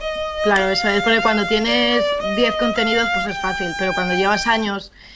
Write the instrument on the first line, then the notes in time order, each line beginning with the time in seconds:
violin
0.00 D#5
0.55 F5
1.67 D5
2.20 D#5
2.75 F5
3.28 G5